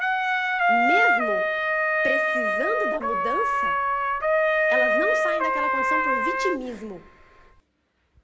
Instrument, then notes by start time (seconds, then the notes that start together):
trumpet
0.00 F#5
0.59 F5
1.19 D#5
3.01 C#5
4.21 D#5
5.39 C5